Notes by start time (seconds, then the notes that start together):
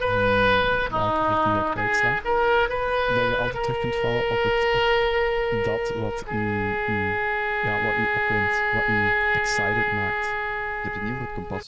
0.00 B4
0.90 D#4
1.76 G#4
2.24 A#4
2.69 B4
3.53 A#4
6.26 G#4